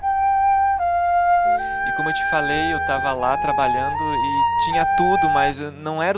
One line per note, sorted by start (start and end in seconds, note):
0.00 0.78 G5
0.78 1.57 F5
1.57 3.15 G5
3.17 3.93 G#5
3.93 4.72 A#5
4.72 5.51 G5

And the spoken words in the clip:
E como eu te falei, eu estava lá trabalhando e tinha tudo, mas não era